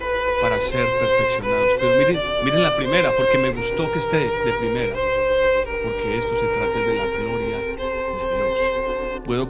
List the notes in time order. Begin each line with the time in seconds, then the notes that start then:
0.00 B4
0.70 C5
1.42 B4
1.77 C5
2.13 D5
2.83 C5
3.55 A#4
4.94 C5
5.64 A#4
7.77 C5